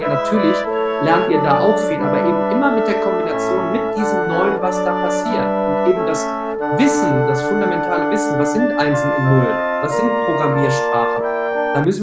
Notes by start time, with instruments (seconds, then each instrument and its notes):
0.00 bassoon G#3, trombone E4, horn B4, clarinet E5
0.32 clarinet D5
0.64 bassoon A3, horn A4, clarinet C#5
1.30 bassoon F#3, trombone D4, clarinet D5
1.96 bassoon G3, horn B4, clarinet E5
2.62 bassoon A3, horn A4
3.28 bassoon A2, trombone C#4
3.94 bassoon D3, trombone D4, clarinet F#5
4.27 bassoon E3, trombone C#4
4.58 bassoon F#3, trombone D4, clarinet D5
5.23 bassoon G3, horn B4, clarinet E5
5.93 bassoon A3, trombone C#4, horn A4
6.57 bassoon D3, trombone D4, clarinet F#5
7.90 bassoon D4
8.56 horn D5, clarinet A5
8.92 trombone F4
9.22 bassoon C4, horn D#5
9.87 bassoon A#3, horn D5, clarinet A#5
10.54 clarinet A5
11.19 trombone E4, clarinet G5
11.53 trombone D4